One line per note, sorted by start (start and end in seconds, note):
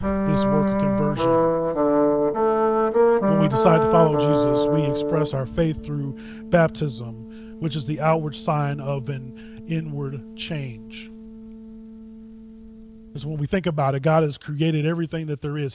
0.02 1.15 G3
1.15 1.74 E3
1.74 2.32 D3
2.33 2.92 A3
2.92 3.20 A#3
3.20 3.49 G3
3.51 4.09 A3
4.11 5.27 D3
5.27 13.40 A3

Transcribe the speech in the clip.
this work of conversion when we decide to follow Jesus, we express our faith through baptism, which is the outward sign of an inward change. Because when we think about it, God has created everything that there is.